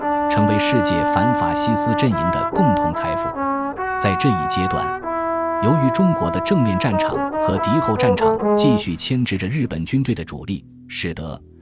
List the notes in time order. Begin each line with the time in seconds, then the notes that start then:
0.00 D4
2.10 E4
2.54 D4
2.93 E4
3.34 C#4
3.77 F#4
5.02 E4
6.91 D#4
7.14 C#4
7.32 D#4
7.57 E4
7.95 B3
8.18 A3
8.41 G#3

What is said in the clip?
成为世界反法西斯阵营的共同财富。在这一阶段，由于中国的正面战场和敌后战场继续牵制着日本军队的主力，使得。